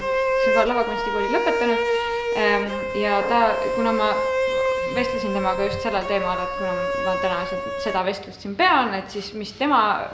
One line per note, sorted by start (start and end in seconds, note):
0.00 0.65 C5
0.65 2.65 A#4
2.67 6.00 C5
6.01 7.99 C#5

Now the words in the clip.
kes on ka lavakunstikooli lõpetanud ähm, ja ta, kuna ma vestlesin temaga just sellel teemal, et kuna ma täna seda vestlust siin pean, et siis mis tema